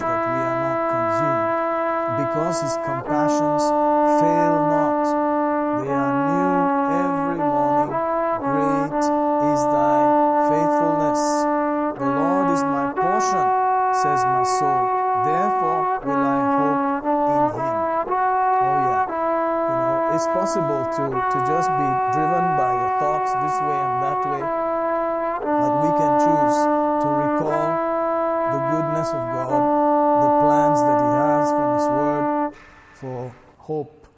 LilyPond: \new Staff \with { instrumentName = "trombone" } { \time 4/4 \tempo 4 = 59 e'2. d'4~ | d'4.~ d'16 cis'4. d'8 e'16~ | e'16 cis'8 d'2. cis'16~ | cis'8. fis'2. cis'16~ |
cis'8. d'8 e'8 fis'4 e'4~ e'16~ | e'8. fis'2.~ fis'16 | e'4 d'2 e'4~ | e'4 d'2. | }